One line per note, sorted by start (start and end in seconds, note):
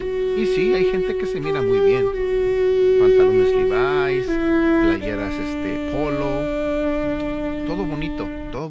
0.00 1.42 F#4
1.42 2.13 G4
2.13 4.27 F#4
4.27 4.98 E4
5.00 8.57 D4